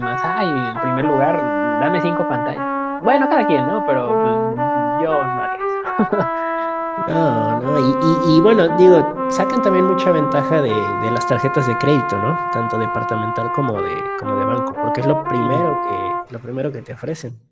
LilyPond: \new Staff \with { instrumentName = "trombone" } { \time 4/4 \tempo 4 = 118 fis'4. e'8 d'2~ | d'4 cis'4 d'2 | a4 d'4 fis'4 g'8 fis'8 | e'2 d'4 c'4~ |
c'4 d'4 c'2~ | c'4 f'2.~ | f'2. g'4 | c'4 d'8 dis'8 f'2 | }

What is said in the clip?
más, ay, el primer lugar, dame cinco pantallas. Bueno, cada quien, ¿no? Pero pues, yo no haría eso. No, no, y, bueno, digo, sacan también mucha ventaja de, las tarjetas de crédito, ¿no? Tanto departamental como de, como de banco, porque es lo primero que, lo primero que te ofrecen.